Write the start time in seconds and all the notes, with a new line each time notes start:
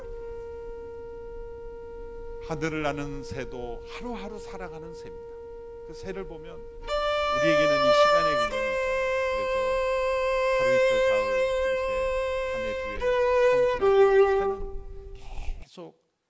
0.00 A#4
6.88 D5
8.51 C5
13.00 B4
13.79 G4